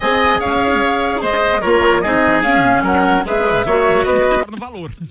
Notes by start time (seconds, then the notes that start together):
0.00 C4 G#4 D#5 G#5
0.39 C#4 C#5 F5
1.21 G#3 C5 D#5
1.60 A#3 F4 A#4 C#5
2.01 C4 D#4 G#4 D#5
2.42 C#4 F5
2.83 F#3 A#4 F#5
3.24 G#3 G#4 B4 E5
3.65 A#3 F#4 C#5
4.04 B3 B4 D#5